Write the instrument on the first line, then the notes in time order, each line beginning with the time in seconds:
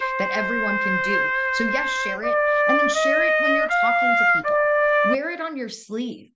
trumpet
0.00 C5
2.22 D5
2.94 D#5
3.69 F5
4.44 D5